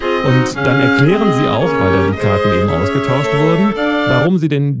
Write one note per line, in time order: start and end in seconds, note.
0.00 0.54 C4
0.00 0.23 F4
0.00 0.25 G#4
0.00 0.53 D#5
0.24 0.51 D#4
0.24 0.52 F#4
0.51 1.05 C#4
0.51 1.08 C#4
0.51 1.86 G#4
0.51 1.07 F5
1.06 1.60 G#3
1.06 1.60 C4
1.06 1.59 D#5
1.59 2.14 A#3
1.59 2.16 C#4
1.59 2.11 C#5
1.86 2.13 G4
2.11 2.69 G#3
2.11 3.20 G#4
2.11 2.67 C5
2.11 2.64 D#5
2.67 3.22 C#4
2.67 3.74 C#5
2.67 3.75 E5
3.20 3.75 A3
3.20 4.27 A4
3.75 4.27 D4
3.75 4.27 D5
3.75 4.27 F5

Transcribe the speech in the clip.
Und dann erklären sie auch, weil da die Karten eben ausgetauscht wurden, warum sie denn